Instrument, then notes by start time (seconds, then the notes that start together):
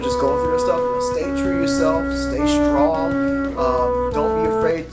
bassoon
0.00 B3
1.19 C#4
2.36 D4
2.91 C#4
3.55 B3
4.11 A3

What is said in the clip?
just going through their stuff you know stay true to yourself stay strong um, don't be afraid